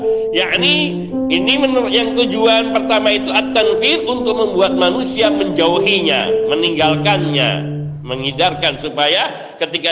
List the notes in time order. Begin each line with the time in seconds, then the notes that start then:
0.00 A3
0.54 F3
1.11 C4
3.59 A3
4.16 B3
4.67 C4
5.20 D4
5.73 G3
6.24 A3
6.80 D3